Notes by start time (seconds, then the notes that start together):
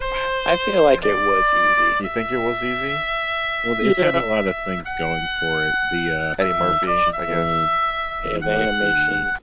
0.00 C5
1.02 D5
2.03 E5
4.84 F#5
6.39 E5
6.86 D5
7.12 E5
8.40 F#5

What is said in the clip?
I feel like Yeah. it was easy. you think it was easy? well, it had a lot of things going for it. The uh, Eddie Murphy, I guess. boom, Yeah, the animation.